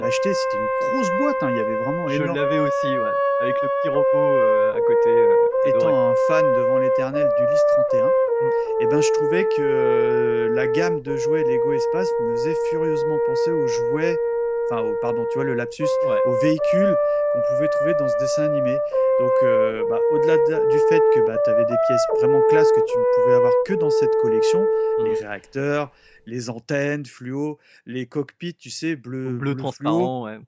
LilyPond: \new Staff \with { instrumentName = "horn" } { \time 4/4 \tempo 4 = 76 c''2. cis''4~ | cis''4 c''4 ais'4 c''4~ | c''4 d''4 c''8 ais'8 a'4~ | a'2 ais'2~ |
ais'1 | c''4 d''2. | c''4 ais'4 a'4 d''8 e''8 | a'4 b'4 a'2 | }